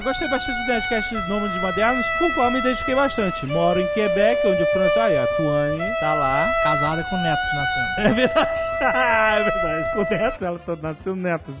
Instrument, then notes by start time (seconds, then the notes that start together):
violin
0.01 F#5
1.14 E5
3.49 D5
5.78 E5
6.91 F#5
8.08 E5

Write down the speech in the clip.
Gostei bastante do Nerdcast de Nômades Modernos, com o qual me identifiquei bastante. Moro em Quebec, onde o François... Aí, a Tuane tá lá. Casada com netos nascendo. É verdade. é verdade. Com netos, ela tá nascendo netos.